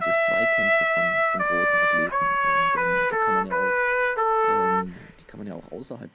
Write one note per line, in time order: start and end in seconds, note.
0.00 1.38 E5
1.38 2.08 D5
2.11 2.76 C#5
2.76 3.11 B4
3.11 3.46 A4
3.50 4.16 B4
4.16 4.86 A4